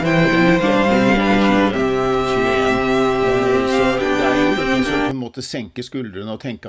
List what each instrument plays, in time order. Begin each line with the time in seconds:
0.00 cello E3, viola E4, violin C5 G5
0.31 cello F3
0.59 cello G3, viola D4, violin F5
0.87 viola C4
1.15 viola D4, violin B4
1.71 cello C3, viola C4, violin G4 E5
3.42 cello C4
3.71 violin F5
3.98 cello B3, viola D4, violin G5
4.55 cello C4, viola C4
4.82 cello A#3, viola D4